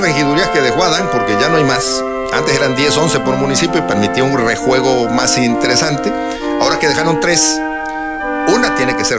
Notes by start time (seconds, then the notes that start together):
0.00 A3 A4 C5 F5
0.94 B3 G4 D5
1.82 C4 C5 E5
2.31 A#3
2.74 A3 C4
3.22 G3
3.66 F3 A4 F5
4.55 A#3 D4 A#4
5.00 C4 D#4
5.45 D4 F4
5.90 C4 D#4
6.38 D4 F4 G#5
6.81 A#3 D4
7.27 D#4 G5
8.18 B3 D4 D5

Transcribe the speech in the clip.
regidurías que dejó Adán, porque ya no hay más, antes eran 10, 11 por municipio y permitía un rejuego más interesante, ahora que dejaron tres, una tiene que ser